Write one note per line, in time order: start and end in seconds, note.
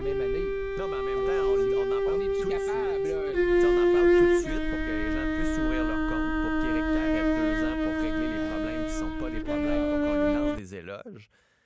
0.00 3.33 G4
3.34 4.43 F4
4.43 9.43 D#4
9.46 10.57 D4